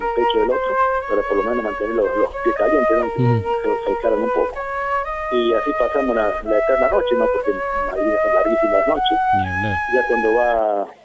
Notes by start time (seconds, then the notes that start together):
0.00 A#4
0.50 C5
1.01 C#5
2.03 C5
2.32 C#5
2.56 D#5
3.02 A#4
4.01 B4
4.54 C#5
5.04 D#5
6.45 E5
6.91 B4
7.43 C#5
7.95 D#5
8.44 E5
8.94 F#5
9.43 G#5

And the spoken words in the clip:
el pecho del otro, para por lo menos mantener los, los pies calientes, ¿no? se secaran un poco y así pasamos la, eterna noche, ¿no? Porque en Malvinas son larguísimas noches. Ni hablar. Ya cuando va